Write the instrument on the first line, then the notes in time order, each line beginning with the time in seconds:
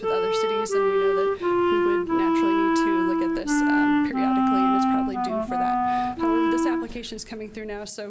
clarinet
0.00 A4
0.68 G4
1.40 F4
2.05 E4
3.43 D4
4.10 C4
5.11 B3
5.28 A3
5.47 B3
6.16 E4